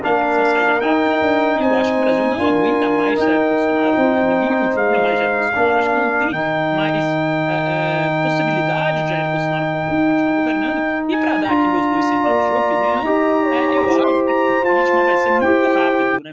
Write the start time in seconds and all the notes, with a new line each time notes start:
0.00 A#3 D4 A#4 F5
0.80 D#4 G5
1.21 D4
1.58 C4 C5 G#5
2.37 D4 F4 A#4
3.15 D#4 G5
3.96 C4 C5
4.74 G#3 F5
5.52 A#3 D4 A#4
6.30 D#3 D#4 G5
9.88 D#4
11.11 G#5
11.44 D4 F4 A#5
12.22 A#3 D5
13.03 D#4 G4 D#5
13.43 C#5
13.83 E4 C5
14.02 C6
14.26 A#5
14.61 F4 A5
15.40 E4 G4 G5